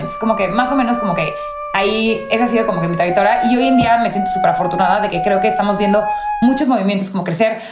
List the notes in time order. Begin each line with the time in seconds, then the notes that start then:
0.00 D5
2.05 C#5
3.05 F#5
3.58 F5
4.09 F#5
4.60 G#5
5.12 F#5
5.60 G#5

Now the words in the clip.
Entonces como que más o menos como que ahí esa ha sido como que mi trayectoria y hoy en día me siento súper afortunada de que creo que estamos viendo muchos movimientos, como crecer.